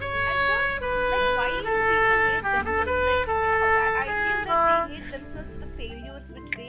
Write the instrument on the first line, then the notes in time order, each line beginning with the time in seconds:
oboe
0.00 C#5
0.80 B4
1.64 A4
2.42 G4
2.65 A4
2.86 B4
3.26 A4
4.05 G#4
4.47 E4